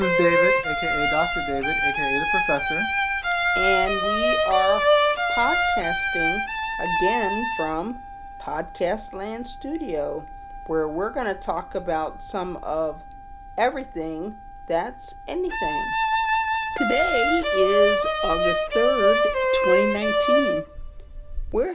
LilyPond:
\new Staff \with { instrumentName = "violin" } { \time 4/4 \tempo 4 = 93 c''4 f''4. g''8 gis''4 | g''4 f''4 dis''4 d''4 | f''4 g''4 a''2 | g''1~ |
g''1~ | g''1 | a''2 f''4 d''4 | dis''4 d''4 c''4 d''4 | }